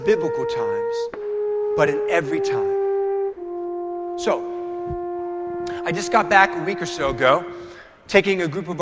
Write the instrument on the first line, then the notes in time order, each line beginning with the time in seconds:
horn
0.00 A#4
1.13 G#4
2.23 G4
3.36 F4